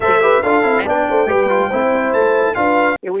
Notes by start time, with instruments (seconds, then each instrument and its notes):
0.00 tuba A3, trombone A4, horn C5, trumpet E5
0.21 trombone G4, horn B4
0.42 tuba D4, trombone F4, horn A4, trumpet F5
0.62 tuba C4, trombone E4
0.85 tuba B3, trombone D4, horn D5, trumpet G5
1.08 tuba A3, horn C5
1.28 tuba G3, trombone G4, horn B4
1.49 trombone F4
1.67 tuba C4, trombone E4, horn C5
2.13 tuba A3, trumpet A5
2.55 tuba D4, trombone F4, horn B4, trumpet F5